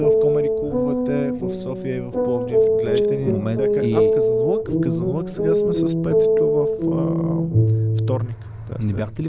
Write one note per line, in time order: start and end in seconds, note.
0.00 0.71 A3
0.71 1.40 B3
1.40 2.11 F#3
2.14 2.49 B3
2.51 2.84 A3
2.84 3.20 G#3
3.24 3.55 F#3
3.55 3.91 G#3
3.93 4.65 A3
4.69 5.00 E3
5.00 5.36 F#3
5.37 5.73 G#3
5.73 6.09 E3
6.09 6.78 A3
6.78 7.50 E3
7.52 8.24 A2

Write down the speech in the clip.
в комери клубовете в София и в Пловдив. Гледайте ни Момент навсякъде. и- А в Казанлък? В Казанлък сега сме с петито в а, вторник. Не бяхте ли